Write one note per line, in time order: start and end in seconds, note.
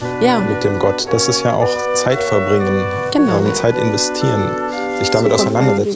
0.00 0.50 B2
0.00 1.03 D4
0.00 2.11 F#4
0.00 1.05 B4
0.50 1.03 B3
1.05 1.58 A#3
1.05 1.58 C#4
1.05 1.58 C#5
1.58 2.11 B3
1.58 2.08 D5
2.08 3.68 F#4
2.08 2.64 C#5
2.08 2.59 E5
2.15 2.60 A#3
2.59 3.12 B3
2.59 3.16 B4
2.59 3.11 D5
3.15 3.69 F#3
3.15 3.69 A#4
3.15 3.41 C#5
3.44 4.20 B4
3.70 5.23 B3
3.70 5.28 D4
3.70 4.73 F#4
4.20 4.71 A4
4.71 5.78 G4
4.71 5.23 F5
5.23 5.76 C4
5.23 5.53 C4
5.23 5.49 E5
5.53 5.78 D4
5.53 5.78 F5